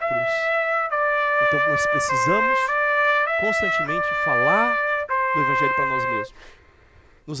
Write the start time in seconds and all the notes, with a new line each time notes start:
0.00 E5
0.90 D5
2.08 C5
2.67 D5
3.26 E5
3.87 D5
5.09 C5